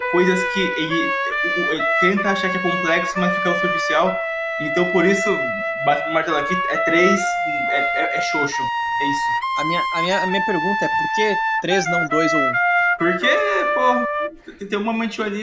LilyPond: \new Staff \with { instrumentName = "trumpet" } { \time 4/4 \tempo 4 = 134 b'2 cis''4 d''4 | e''8. d''16 cis''2 d''4~ | d''4 e''2.~ | e''2 cis''4 e''4 |
f''2. ais''4~ | ais''4 c'''4. ais''8 a''4~ | a''2 g''8 f''8 e''4 | f''4 e''8 d''2~ d''8 | }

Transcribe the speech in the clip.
coisas que ele, ele tenta achar que é complexo, mas fica superficial. Então, por isso, bate o martelo aqui, é três, é, é, é xoxo. É isso. A minha, a, minha, a minha pergunta é por que 3, não 2 ou 1? Porque, pô, tem um momentinho ali